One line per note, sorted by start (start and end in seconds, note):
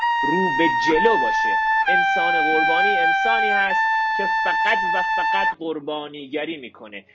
0.00 0.92 A#5
0.94 1.85 A5
1.85 3.68 G5
3.68 5.53 A5